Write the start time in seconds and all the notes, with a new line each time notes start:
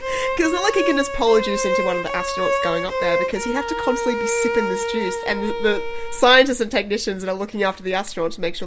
0.00 C5
0.40 C#5
1.26 C5
2.05 C#5
2.89 C5
3.34 A#4